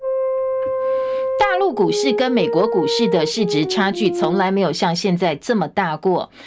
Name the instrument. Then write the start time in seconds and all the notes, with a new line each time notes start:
horn
0.00 C5
1.70 G#4
2.23 A#4
3.34 G#4
3.61 F#4
3.91 F4